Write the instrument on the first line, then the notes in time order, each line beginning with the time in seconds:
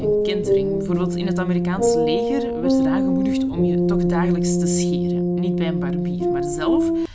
tuba
0.00 G#3
0.45 G3
0.88 F3
1.78 A#3
2.62 C4
3.57 F3
6.20 F4
6.62 E4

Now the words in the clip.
een kentering. Bijvoorbeeld in het Amerikaanse leger werd er aangemoedigd om je toch dagelijks te scheren. Niet bij een barbier, maar zelf.